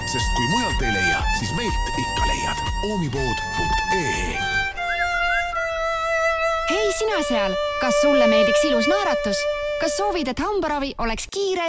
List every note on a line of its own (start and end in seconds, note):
0.00 0.79 A#5
0.81 1.20 G5
1.22 1.40 A5
1.40 3.16 A#5
3.16 4.32 A5
4.32 4.72 G5
4.76 5.54 F5
5.54 7.10 E5
7.10 10.26 D5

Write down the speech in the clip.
sest kui mujalt ei leia, siis meilt ikka leiad. oomipood.ee hei sina seal, kas sulle meeldiks ilus naeratus? kas soovid, et hambaravi oleks kiire